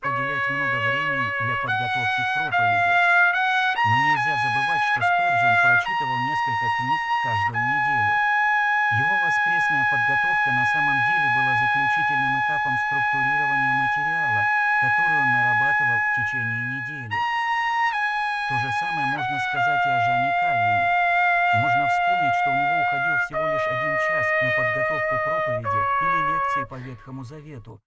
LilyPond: \new Staff \with { instrumentName = "trumpet" } { \time 4/4 \tempo 4 = 72 cis''2 fis''4 f''4 | fis''8 ais''8 gis''4 f''4 ais''4~ | ais''4 gis''2.~ | gis''1~ |
gis''1~ | gis''8 ais''4 gis''4. fis''8 f''8~ | f''1 | dis''2~ dis''8. cis''4~ cis''16 | }